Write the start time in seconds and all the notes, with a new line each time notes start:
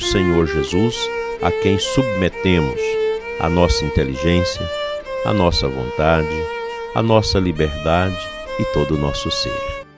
0.01 F4
0.45 G4
0.70 A4
0.92 A#4
1.38 A4
1.82 C5
2.32 A#4
2.75 A4
3.20 A#4
4.13 C5
4.54 D5
5.05 C5
5.50 A#4
7.55 D#5
8.46 C5
8.92 C#5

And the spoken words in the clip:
Senhor Jesus, a quem submetemos a nossa inteligência, a nossa vontade, a nossa liberdade e todo o nosso ser.